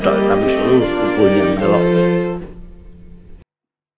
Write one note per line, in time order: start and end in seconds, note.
0.00 0.41 G3
0.00 0.41 A#3
0.00 0.81 G4
0.00 0.79 D#5
0.41 0.83 A3
0.41 0.81 C4
0.79 1.61 A#3
0.79 1.22 D4
0.79 1.18 F4
0.79 1.58 D5
1.18 1.62 D#4
1.18 1.58 G4
1.58 2.41 F3
1.58 2.42 F4
1.58 2.39 A4
1.58 2.38 C5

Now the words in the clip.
tok tapi seluruh tubuhnya melok.